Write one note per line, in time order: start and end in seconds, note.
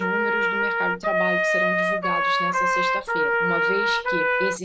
0.00 1.00 A#4
1.03 2.02 D#5
2.02 2.53 C#5
2.53 3.04 C5
3.07 4.04 A#4
4.04 4.55 B4